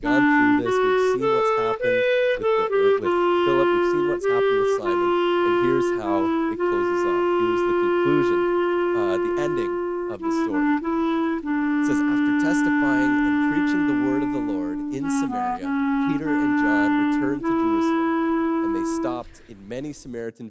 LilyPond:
\new Staff \with { instrumentName = "clarinet" } { \time 4/4 \tempo 4 = 100 d'4 fis'4 a'4 b'4 | a'8 g'8 f'2 g'4 | f'2 e'4 f'4~ | f'1~ |
f'4 e'8 d'8 e'4 d'4~ | d'1~ | d'4 cis'8 b8 cis'4 d'4~ | d'4 e'2. | }